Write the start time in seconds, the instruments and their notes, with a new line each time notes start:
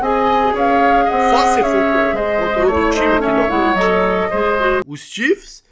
0.00 bassoon C4, clarinet G#4, oboe D#5, flute G#5
0.53 bassoon C#4, oboe C#5, flute F5
1.04 oboe D#5, flute F#5
1.11 bassoon C4
1.60 bassoon C#4, oboe C#5, flute E5
2.12 bassoon G#3, oboe C5, flute D#5
2.56 clarinet F#4
2.66 bassoon A3, clarinet E4, oboe C#5, flute C#5
2.94 clarinet D#4, oboe C5, flute D#5
3.19 clarinet C#4, oboe C#5, flute E5
3.48 bassoon G#3, clarinet E4, flute F#5
3.73 bassoon F#3, clarinet A4, flute D#5
4.30 bassoon G#3, clarinet G#4, oboe C5
4.59 clarinet F#4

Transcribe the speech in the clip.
O, só se for contra outro time que não o, os Chiefs.